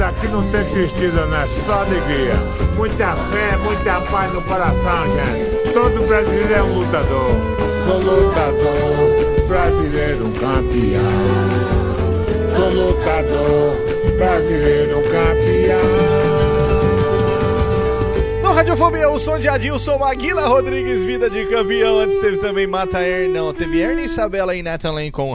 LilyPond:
\new Staff \with { instrumentName = "viola" } { \time 4/4 \tempo 4 = 79 c''1 | cis''2 b'4 a'4~ | a'4 b'4. g'8 a'4~ | a'8 g'8 fis'2. |
a'1~ | a'1~ | a'2~ a'8 g'8 fis'4 | g'2 fis'4 e'4 | }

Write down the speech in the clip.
aqui não tem tristeza, né? Só alegria. Muita fé, muita paz no coração, gente. Todo brasileiro é um lutador. Sou lutador, brasileiro campeão. Sou lutador, brasileiro campeão. No Radiofobia, o som de Adilson Maguila Rodrigues, vida de campeão. Antes teve também Mata Er... Não, teve Ernie Isabela e Nathan com